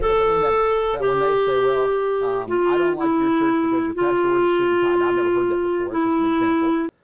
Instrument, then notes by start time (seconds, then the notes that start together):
clarinet
0.00 A4
0.99 G4
2.47 F4
2.96 E4
3.94 F4
5.91 E4